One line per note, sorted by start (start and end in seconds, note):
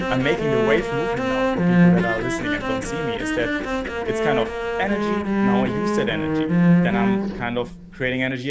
0.00 0.20 C4
0.20 0.37 A#3
0.37 0.78 A3
0.78 1.17 A#3
1.17 1.57 C4
1.57 1.98 F3
2.00 2.20 F4
2.21 2.42 E4
2.42 2.61 D4
2.61 2.81 C4
2.84 3.20 A#3
3.20 3.40 D#4
3.43 3.63 D4
3.64 3.85 C4
3.87 4.06 A#3
4.06 4.46 A3
4.46 4.87 A#3
4.87 5.25 G#3
5.25 5.66 G3
5.68 6.08 G#3
6.09 6.49 D#3
6.49 6.88 F3
6.88 7.29 G3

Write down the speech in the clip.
I'm making the wave movement now for people that are listening and don't see me, is that it's kind of energy. Now I use that energy then I'm kind of creating energy